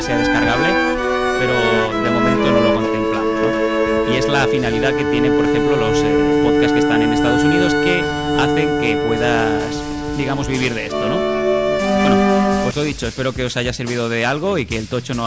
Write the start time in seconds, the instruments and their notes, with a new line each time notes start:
0.00 cello B3, clarinet D4, viola B4, violin G5
0.51 clarinet E4, viola C#5
0.93 clarinet F#4, viola D5, violin F#5
1.42 cello A3, viola C#5
1.86 cello G#3, clarinet E4, viola B4, violin E5
2.38 violin D5
2.79 cello A3, viola A4, violin C#5
4.67 cello D3, clarinet D4, violin F#5
10.88 clarinet A3, viola F#4, violin D5
11.78 cello G3, clarinet B3, viola G4